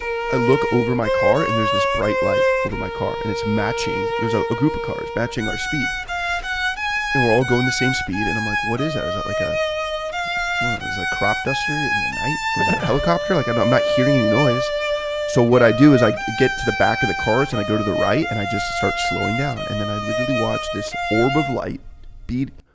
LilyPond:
\new Staff \with { instrumentName = "violin" } { \time 4/4 \tempo 4 = 89 ais'4. c''8 cis''4 c''4 | ais'1 | fis''4 f''8 fis''8 gis''4 fis''4 | gis''4 dis''2 f''4 |
fis''4 gis''4 a''4 d''4~ | d''2. dis''4 | g''2 dis''4 f''4~ | f''4 dis''2 f''4 | }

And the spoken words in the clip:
I look over my car, and there's this bright light over my car, and it's matching. There's a, a group of cars matching our speed. And we're all going the same speed. And I'm like, what is that? Is that like a well, is that a crop duster in the night or is that a helicopter? Like I don't- I'm not hearing any noise. So what I do is I get to the back of the cars and I go to the right and I just start slowing down and then I literally watch this orb of light beat